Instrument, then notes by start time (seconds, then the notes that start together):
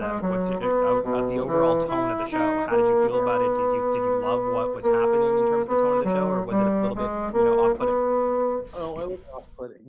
bassoon
0.00 G#3
0.21 F#3
0.60 B3
1.02 B2
1.46 E3
1.87 E4
2.31 D#4
2.69 A#3
3.10 B3
4.82 A#3
5.67 B3
6.03 F#3
6.50 G3
6.95 G#3
7.32 A#3
7.79 B3